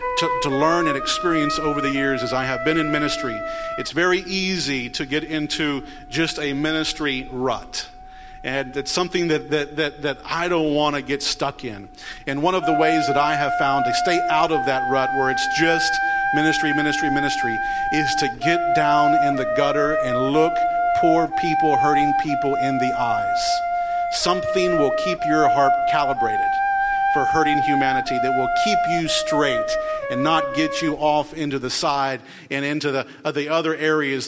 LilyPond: \new Staff \with { instrumentName = "flute" } { \time 4/4 \tempo 4 = 62 b'8 cis''8 dis''4 e''2 | fis''1~ | fis''1~ | fis''4 f''2 g''4~ |
g''2. f''4 | dis''4 f''4 g''4 f''4~ | f''4 dis''4 f''4 g''4~ | g''4 f''4 dis''4 cis''4 | }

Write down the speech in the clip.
to, to learn and experience over the years as I have been in ministry, it's very easy to get into just a ministry rut. And it's something that, that, that, that I don't want to get stuck in. And one of the ways that I have found to stay out of that rut where it's just ministry, ministry, ministry is to get down in the gutter and look poor people, hurting people in the eyes. Something will keep your heart calibrated for hurting humanity that will keep you straight and not get you off into the side and into the, uh, the other areas